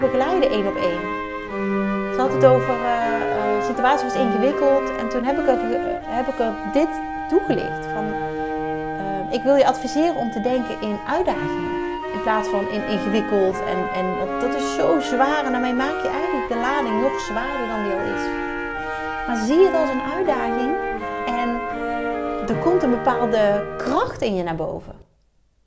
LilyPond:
<<
  \new Staff \with { instrumentName = "flute" } { \time 4/4 \tempo 4 = 80 c''2 d''4 dis''4 | f''4 g''4 dis''4 f''4 | g''1~ | g''2~ g''8 gis''8 ais''4~ |
ais''4 gis''4 fis''4 f''4~ | f''4 fis''8 gis''8 ais''4 gis''4~ | gis''4 g''4 gis''4 g''4 | f''2 dis''2 | }
  \new Staff \with { instrumentName = "trumpet" } { \time 4/4 g'4 c''4 b'4 c''4 | b'8 c''8 d''4 c''4 ais'4~ | ais'1~ | ais'1 |
dis''2 c''4 cis''4 | ais'4. c''8 cis''8 c''4. | ais'2 c''4 g'4 | c''4 ais'8 gis'8 g'2 | }
  \new Staff \with { instrumentName = "viola" } { \time 4/4 dis'2 g'2 | gis'4 g'2 f'4 | dis'1~ | dis'2. f'4 |
fis'4 dis'4 gis'2~ | gis'4 fis'4 g'4 f'4~ | f'4 dis'2.~ | dis'4 d'4 ais2 | }
  \new Staff \with { instrumentName = "double bass" } { \time 4/4 c'4 gis4 g4 c8 dis'8 | d'8 c'8 b8 g8 c'4 d'4 | dis'2 dis2~ | dis2 dis'4 d'4 |
dis'4 c'4 gis4 cis'4 | d'4 dis'4 e'4 f'4 | d'4 dis'4 c'4 ais4 | gis4 ais4 dis2 | }
>>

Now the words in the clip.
begeleiden, één op één. Ze had het over, uh, uh, situatie was ingewikkeld. En toen heb ik er, uh, heb ik er dit toegelicht. Van, ik wil je adviseren om te denken in uitdagingen. In plaats van in ingewikkeld. En, en, want dat is zo zwaar. En daarmee maak je eigenlijk de lading nog zwaarder dan die al is. Maar zie het als een uitdaging. En er komt een bepaalde kracht in je naar boven.